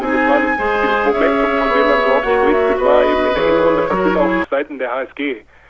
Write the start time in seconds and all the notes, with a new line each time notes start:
0.00 C4 D#4 G#4 G#5
0.58 G#3 G#4 C5
1.11 C#4 C#5 E5
1.67 B3
2.22 A#3 F#4 F#5
2.50 E5
2.77 B3 B4 D#5
3.34 E3 G#4 C#5
3.89 F#3 F#4 A#4
4.17 E4 G#4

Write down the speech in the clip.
Und das war dieses Momentum, von dem man so oft spricht, das war eben in der Hinrunde fast immer auf Seiten der HSG.